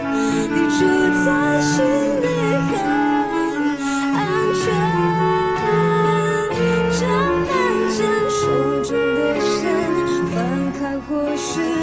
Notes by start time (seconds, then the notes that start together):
0.00 C#4
0.46 D4
2.32 C#4
2.80 D4
3.28 E4
3.52 D4
3.76 C#4
4.23 F#4
4.90 F4
5.15 F#4
5.61 G#4
6.54 A#4
7.04 G#4
7.24 F4
7.48 F#4
7.95 G#4
8.88 A#4
9.36 G#4
9.61 F#4
9.83 F4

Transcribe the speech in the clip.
你住在心里很安全。间放开，或是